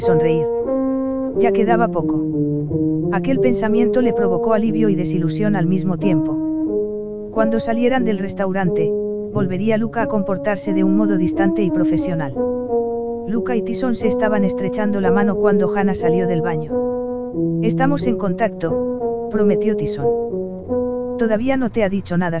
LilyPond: \new Staff \with { instrumentName = "tuba" } { \time 4/4 \tempo 4 = 90 ais4 c'4 g8 f8 dis8 d8 | dis8 f8 g8 gis8 ais4 dis4~ | dis4 dis'4 gis4 cis'4 | fis4 gis4 cis4 cis'4 |
dis'4 e'8 dis'8 cis'8 b8 ais4 | fis4 b4. ais8 gis4 | ais4 b4 e4 fis4 | b8 ais8 gis4 ais8 fis8 b4 | }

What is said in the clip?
sonreír. Ya quedaba poco. Aquel pensamiento le provocó alivio y desilusión al mismo tiempo. Cuando salieran del restaurante, volvería Luca a comportarse de un modo distante y profesional. Luca y Tison se estaban estrechando la mano cuando Hannah salió del baño. Estamos en contacto, prometió Tison. Todavía no te ha dicho nada